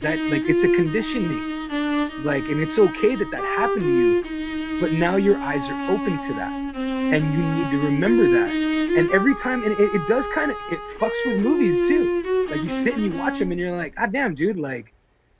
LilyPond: \new Staff \with { instrumentName = "viola" } { \time 4/4 \tempo 4 = 142 dis'4 f'4 dis'2 | d'4 dis'2. | g'4 f'4 dis'2 | cis'1 |
c'4 cis'2 f'4 | dis'4 f'8 g'8 gis'2~ | gis'2 ais'4 f'4~ | f'4 fis'8 dis'8 c'8 cis'16 dis'16 cis'4 | }